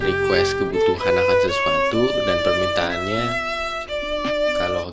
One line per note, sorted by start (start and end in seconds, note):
0.00 0.72 G4
0.73 0.97 A4
0.99 1.48 B4
1.48 1.92 C#5
1.92 2.89 D5
2.89 3.86 E5
3.88 4.85 D5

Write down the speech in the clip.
request kebutuhan akan sesuatu dan permintaannya kalau